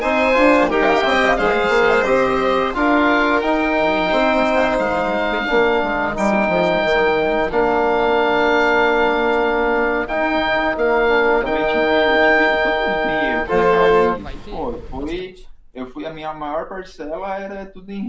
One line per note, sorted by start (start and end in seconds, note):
0.00 0.36 C4
0.00 0.34 D#4
0.00 0.69 C5
0.00 0.68 G#5
0.34 0.70 D4
0.34 0.68 F4
0.69 1.04 D#4
0.69 1.37 G4
0.69 1.03 A#4
0.69 1.36 G5
1.04 1.38 C4
1.04 1.38 D#5
1.36 1.68 G#3
1.36 2.04 G#4
1.36 2.74 C5
1.36 2.04 F5
1.68 2.02 A#3
2.04 2.74 C4
2.04 2.72 G4
2.04 2.73 D#5
2.74 3.42 D4
2.74 3.42 F4
2.74 4.11 A#4
2.74 3.40 F5
3.40 5.46 D#4
3.40 4.11 D#4
3.40 4.77 G5
4.11 4.79 C4
4.11 5.46 C5
4.78 5.47 G#3
4.78 6.15 F5
5.46 5.82 A#3
5.46 6.14 D4
5.46 13.47 A#4
5.82 6.16 G#3
6.14 6.48 G3
6.14 7.50 D#4
6.14 7.52 G5
6.48 6.82 F3
6.84 7.51 D#3
7.51 10.07 A#3
7.51 10.07 D4
7.51 10.07 F5
10.07 11.08 D#4
10.07 10.76 D#4
10.07 10.76 G5
10.76 11.44 A#3
10.76 11.45 F5
11.08 11.42 D4
11.42 13.49 D#3
11.42 13.47 D#4
11.42 13.49 G5
13.47 14.18 F3
13.47 14.17 F4
13.47 14.15 A4
13.47 14.17 C5